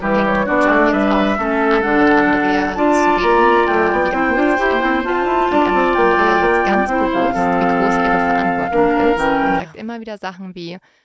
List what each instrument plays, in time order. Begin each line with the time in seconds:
0.00 bassoon E3, clarinet G3, oboe G4, flute B4
0.26 flute C#5
0.45 bassoon B3, clarinet D4, oboe F#4, flute D5
0.69 bassoon A3
0.92 bassoon G3, oboe B4, flute E5
1.38 bassoon A3, clarinet C#4, oboe A4
1.81 bassoon D3, clarinet D4, flute F#5
2.73 bassoon D4, clarinet F4, oboe D5, flute A5
3.21 bassoon A#3, flute A#5
3.66 bassoon A3, flute G5
3.92 bassoon B3
4.12 bassoon C4, clarinet E4, oboe C5
4.34 bassoon D4, clarinet F4
4.57 bassoon E4, clarinet G4
4.79 bassoon C4, clarinet E4
5.04 bassoon F4, clarinet F4, flute A5
5.25 bassoon E4
5.50 bassoon D4, oboe D5
5.73 bassoon C4
5.94 bassoon A#3, flute G5
6.16 bassoon A3
6.41 bassoon A#3
6.66 bassoon G3
6.86 bassoon C4, clarinet E4, oboe C5
7.12 bassoon C3, flute F5
7.32 bassoon F3, clarinet C4, oboe A4
8.70 bassoon A#3, clarinet D4, oboe A#4
9.15 bassoon E3, clarinet C#4, flute G5